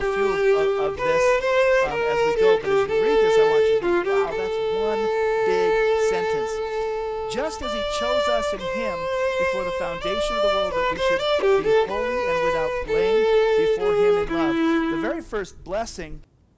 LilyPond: \new Staff \with { instrumentName = "violin" } { \time 4/4 \tempo 4 = 126 g'2 b'4 c''4 | ais'4 a'8 g'8 a'2 | f'8 g'8 a'2.~ | a'1 |
d''2 c''2~ | c''4 d''4. b'8 c''8 d''8 | g'8 a'8 b'2 a'4~ | a'4 gis'4 e'2 | }